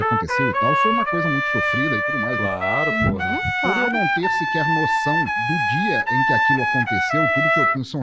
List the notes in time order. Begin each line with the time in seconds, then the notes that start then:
0.00 A4
0.28 B4
0.53 C#5
1.05 D5
2.60 E5
3.18 F#5
3.93 G5
4.22 A5
5.26 G#5
6.06 A5
6.58 G#5
6.86 F#5
7.10 E5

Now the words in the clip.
aconteceu e tal, foi uma coisa muito sofrida e tudo mais. Claro, Uhum, porra. Por eu claro. não ter sequer noção do dia em que aquilo aconteceu, tudo que eu tenho são